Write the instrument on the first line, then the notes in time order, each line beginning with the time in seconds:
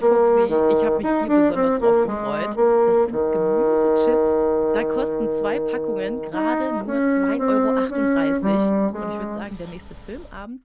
bassoon
0.00 A#3
0.48 D#3
1.03 D#4
1.27 D4
1.54 C4
1.80 A#3
2.06 G#3
2.55 A#3
3.12 D#3
6.32 D#4
6.87 C#4
7.38 C4
7.89 C#4
8.41 G3
8.92 G#3